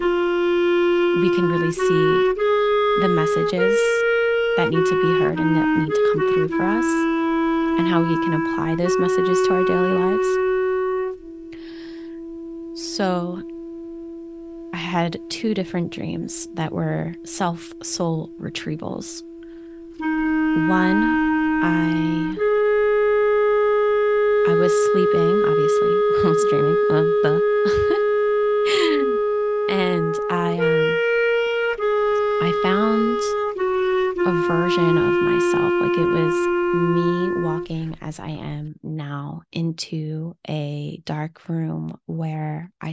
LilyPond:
\new Staff \with { instrumentName = "clarinet" } { \time 4/4 \tempo 4 = 51 f'4. fis'8 gis'4 ais'4 | fis'8 dis'8 gis'16 fis'16 e'2 fis'8~ | fis'4. e'2~ e'8~ | e'1~ |
e'4 dis'2 gis'4~ | gis'1~ | gis'2 ais'4 gis'4~ | gis'8 fis'8 f'2. | }